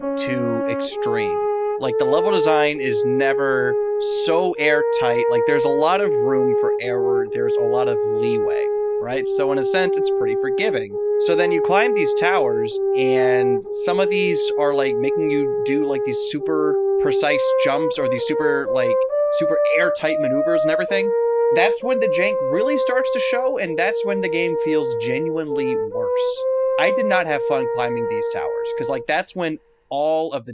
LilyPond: \new Staff \with { instrumentName = "horn" } { \time 4/4 \tempo 4 = 66 cis'4 gis'4 a'4 gis'4~ | gis'4 ais'4. gis'4 g'8 | gis'2 g'2 | gis'2 g'4 gis'4~ |
gis'2 g'4 c''8 b'16 c''16 | ais'8 c''8 d''4 dis''4 ais'4 | c''2 ais'2 | a'8 b'8 c''4 ais'2 | }